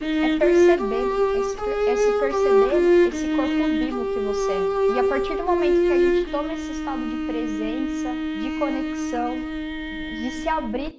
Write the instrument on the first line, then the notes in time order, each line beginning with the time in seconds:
viola
0.01 D#4
0.40 F4
0.78 G4
1.57 G#4
2.31 G4
2.71 F4
3.11 D#4
3.90 G4
5.47 F4
6.26 D#4